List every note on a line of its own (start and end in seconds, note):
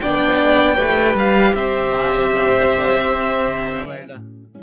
0.00 0.77 B3
0.00 0.75 D4
0.00 0.75 D5
0.00 1.15 G5
0.75 1.14 A3
0.75 3.83 G4
0.75 1.52 B4
1.14 1.52 G3
1.14 1.54 F5
1.54 3.84 C4
1.54 3.86 C5
1.54 3.85 E5